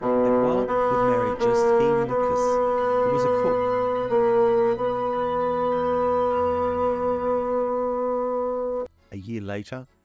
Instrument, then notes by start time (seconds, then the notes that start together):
bassoon
0.01 B2
0.67 B3
1.39 A#3
2.07 B3
4.09 A#3
4.76 B3